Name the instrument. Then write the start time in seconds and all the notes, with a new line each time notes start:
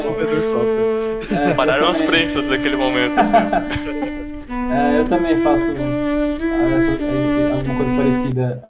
viola
0.00 A3
1.28 D4
4.48 B3
5.12 E4
5.76 D4
6.39 E4
6.99 D4
7.65 B3